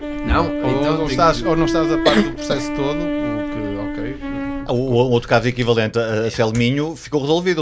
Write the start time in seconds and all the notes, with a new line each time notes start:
0.00 D4
1.41 E4
2.35 D4
4.19 C#4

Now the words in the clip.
Não? Ou, então não estás, que- ou não estás a par do processo todo, o que, ok. O, o outro caso equivalente a Selminho ficou resolvido.